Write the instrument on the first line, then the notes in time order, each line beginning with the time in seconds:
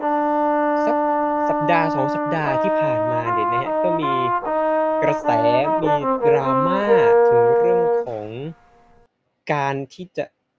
trombone
0.00 D4
2.46 D#4
3.25 F4
3.65 D#4
4.02 F4
4.45 D#4
5.23 D4
5.63 D#4
5.85 D4
6.01 C4
6.20 A#3
6.42 C4
6.86 A#3